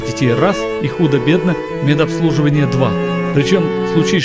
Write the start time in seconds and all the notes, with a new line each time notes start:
0.00 A3 E4 A4 C#5
0.83 D#3 F#4 B4
1.69 E3 E4
2.51 F3 C#4 G#4 C#5
3.36 F#3 F#4 A4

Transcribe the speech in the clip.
детей раз и худо-бедно медобслуживание два. Причем случись